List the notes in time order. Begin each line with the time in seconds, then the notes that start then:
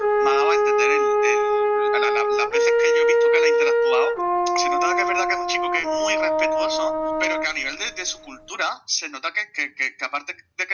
0.00 G#4
2.51 A#4
4.16 F4
5.82 D#4